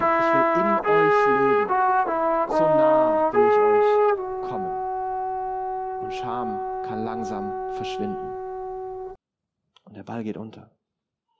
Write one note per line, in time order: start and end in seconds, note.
0.00 0.83 E4
0.83 1.67 G#4
1.68 2.06 F#4
2.06 2.48 E4
2.52 3.33 D#4
3.33 4.16 G#4
4.16 9.16 F#4